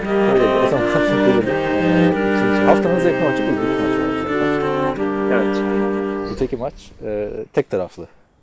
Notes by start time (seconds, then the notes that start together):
0.00 G3 A#3 G4 D#5
0.37 A3 C4
0.71 A#3 D4 F4 D5
1.06 G3 A#4
1.42 D#3 D#4 G4 C5
1.79 F3
2.12 G3 D4 A#4
2.82 C3 D#4 C5
3.55 A4
4.27 D3 D4 F#4
4.61 C4
4.94 G3 A#3 D4 G4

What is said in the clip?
Böyleydi. O zaman gelelim e, ikinci. Haftanın zevkli maçı buydu. İki maç vardı zaten. Evet. Öteki maç e, tek taraflı